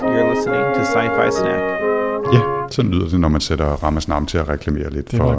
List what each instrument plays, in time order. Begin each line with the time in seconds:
0.00 tuba C4, trombone D#4, horn G#4, trumpet D#5
0.45 trombone C#4, tuba C#4, trumpet F5
0.69 tuba C4
0.88 tuba A#3, horn A#4
1.11 tuba G#3
1.34 tuba F#3, trumpet D#5
1.78 tuba G#3, trombone C4, horn G#4
2.22 tuba C#3, trombone F4, trumpet C#5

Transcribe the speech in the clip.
You're listening to Sci-Fi Snack. Ja, sådan lyder det, når man sætter Rames navn til at reklamere lidt det for